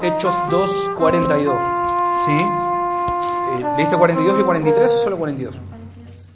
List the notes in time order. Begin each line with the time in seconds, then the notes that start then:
0.00 D#4
0.24 F4
0.48 G4
0.98 C4
1.45 F4
3.61 D4
4.13 C4
4.63 A#3